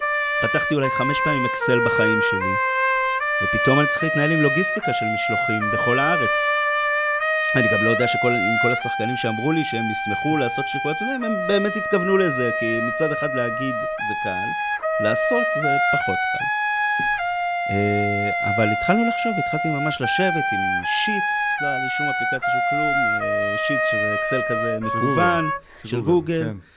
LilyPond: \new Staff \with { instrumentName = "trumpet" } { \time 4/4 \tempo 4 = 75 d''4 c''4 ais'4 c''4 | d''4 dis''4 f''4 d''4~ | d''4 dis''4 f''4 g''4~ | g''2 dis''2~ |
dis''4. gis''4 dis''4 f''8 | fis''8 gis''4 f''2~ f''8~ | f''4 g''4 gis''4 fis''4 | f''4 dis''2 cis''4 | }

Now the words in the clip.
פתחתי אולי חמש פעמים אקסל בחיים שלי, ופתאום אני צריך להתנהל עם לוגיסטיקה של משלוחים בכל הארץ. אני גם לא יודע שכל, כל השחקנים שאמרו לי שהם ישמחו לעשות שליחויות, אם הם באמת התכוונו לזה, כי מצד אחד להגיד זה קל, לעשות זה פחות קל. אה, אבל התחלנו לחשוב, התחלתי ממש לשבת עם שיטס, לא היה לי שום אפליקציה, שום כלום, אה, שיטס שזה אקסל כזה של מקוון, של של גוגל, גוגל, כן.